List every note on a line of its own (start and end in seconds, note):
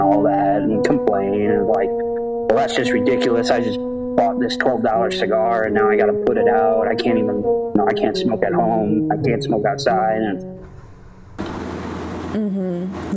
0.00 0.71 D4
0.71 1.41 B3
1.43 2.82 A#3
2.82 4.94 B3
4.94 5.64 F#3
5.68 6.36 G#3
6.36 7.06 A#3
7.06 7.41 B3
7.43 7.76 A#3
7.76 8.11 G#3
8.11 8.46 F#3
8.49 8.84 F3
8.84 9.19 D#3
9.20 9.88 C#3
9.88 10.58 F#3